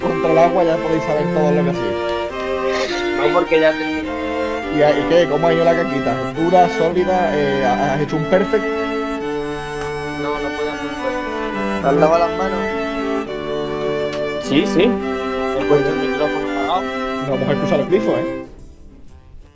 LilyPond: <<
  \new Staff \with { instrumentName = "violin" } { \time 4/4 \tempo 4 = 104 c''2. d''4 | dis''4 f''4 g''4 f''4~ | f''4 e''2 fis''4 | g''2 e''2 |
fis''1 | e''8 fis''16 g''16 e''2 d''4~ | d''2 e''4 g''4~ | g''8 f''8 e''4 d''4 c''4 | }
  \new Staff \with { instrumentName = "violin" } { \time 4/4 g'4 a'2 ais'4 | c''4 ais'2 c''4 | g'2. a'4 | b'2 a'2~ |
a'2. b'4~ | b'8 g'8 a'4. g'8 fis'4~ | fis'4 g'2.~ | g'1 | }
  \new Staff \with { instrumentName = "viola" } { \time 4/4 e'2 f'2 | g'4 f'4 dis'2 | d'4 c'2. | d'2 cis'2 |
d'1~ | d'2 cis'4 a4~ | a4 b4 c'4 d'8 c'8 | d'4 c'4 b4 e'4 | }
  \new Staff \with { instrumentName = "cello" } { \time 4/4 c'4 a4 f4 ais4 | c'4 d'4 dis'4 a4 | b4 c'2 a4 | g2 a2 |
d2 d'8 cis'8 b8 a8 | g8 e8 a8 g8 a4 d4~ | d4 g4 c'4 b4~ | b4 c'4 g4 c4 | }
>>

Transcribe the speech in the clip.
contra el agua, ya podéis saber todo lo que ha sido. No, porque ya termina. ¿Y, y qué? ¿Cómo ha ido la caquita? ¿Dura, sólida? Eh, ¿Has hecho un perfect? No, no puede hacer un perfect, tío. ¿Te has lavado las manos? Sí, sí. He puesto Oye. el micrófono apagado. No hemos escuchado el grifo, ¿eh?